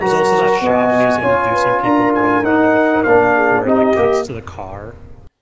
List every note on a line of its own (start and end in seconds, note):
0.00 0.60 F#3
0.00 1.21 F#4
0.00 0.62 A#4
0.00 0.61 A#5
0.60 1.21 B3
0.60 1.21 D#5
0.60 1.82 G#5
1.21 1.83 C#4
1.21 2.43 F4
1.21 1.51 C#5
1.51 1.82 B4
1.82 2.43 D4
1.82 3.35 A#4
1.82 2.12 A#5
2.14 2.44 G#5
2.43 3.03 D#4
2.43 3.05 D#4
2.43 3.03 F#5
3.03 3.64 A#3
3.03 3.66 D4
3.03 3.64 F5
3.35 3.64 G#4
3.64 3.94 C4
3.64 3.95 D#4
3.64 4.24 G4
3.64 4.27 D#5
3.95 4.26 A#3
3.95 4.26 G4